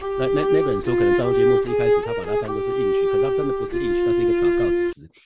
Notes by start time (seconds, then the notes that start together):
0.00 G4
0.84 F4
1.23 G4
1.67 G#4
2.04 A#4
2.24 G#4
2.46 G4
3.71 F4